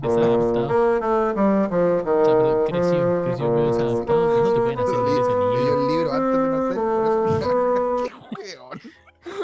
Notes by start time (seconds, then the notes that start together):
0.02 A#2
0.68 A#3
1.00 A3
1.35 G3
1.70 F3
2.04 D#3
2.70 F3
3.37 A#2
4.06 A#3
4.74 B3
6.09 C4
6.74 A3
7.41 B3